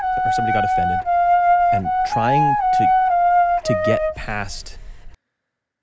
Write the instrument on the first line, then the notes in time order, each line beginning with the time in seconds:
flute
0.00 F#5
1.04 F5
1.82 F#5
2.09 G#5
2.60 F#5
3.09 F5
3.63 D#5